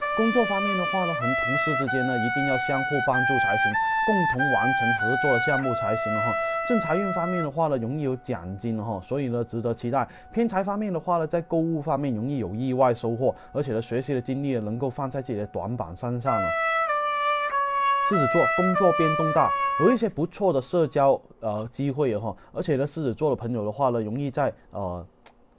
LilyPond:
\new Staff \with { instrumentName = "trumpet" } { \time 4/4 \tempo 4 = 96 d''2 e''4 fis''4~ | fis''4 g''4 a''4 g''4 | fis''4 e''2. | fis''1~ |
fis''1~ | fis''1~ | fis''2 e''4 d''4 | cis''4 e''4 d''4 cis''4 | }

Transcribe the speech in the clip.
工作方面的话呢，和同事之间呢，一定要相互帮助才行，共同完成合作的项目才行了哈。正财运方面的话呢，容易有奖金哈，所以呢，值得期待。偏财方面的话呢，在购物方面容易有意外收获，而且呢，学习的精力能够放在自己的短板身上呢。狮子座工作变动大，有一些不错的社交呃机会哈，而且呢，狮子座的朋友的话呢，容易在呃。